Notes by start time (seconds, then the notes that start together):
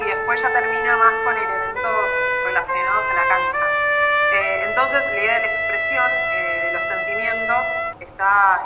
0.00 A4
1.75 B4
2.68 C5
3.52 D5
4.40 E5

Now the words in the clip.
y después ya termina más con elementos relacionados a la cancha. Eh, entonces la idea de la expresión, eh, de los sentimientos, está,